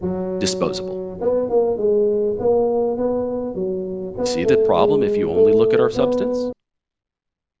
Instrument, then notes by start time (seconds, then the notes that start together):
tuba
0.01 F#3
1.20 B3
1.49 A#3
1.77 G#3
2.39 A#3
2.97 B3
3.55 F#3
4.17 B3
4.43 A3
4.73 G#3
5.33 A3
5.95 B3